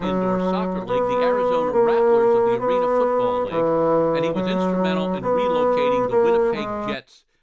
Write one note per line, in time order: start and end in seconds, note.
0.00 0.86 F#3
0.87 1.72 B3
1.72 2.58 A#3
2.58 3.45 B3
3.50 4.34 E3
4.34 5.21 F#3
5.22 6.09 B3
6.10 6.53 A#3
6.54 6.95 G#3